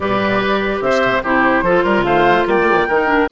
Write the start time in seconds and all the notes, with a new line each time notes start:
0.00 G3 G4 B4 D5
0.80 C4 C5 E5
1.23 C3 E4 G4 C5
1.62 F3 F4 A4
1.83 G3 A#4
2.03 A3 C5 F5
2.46 A#3 D5 G5
2.88 D#3 D#4 A#4
3.06 D4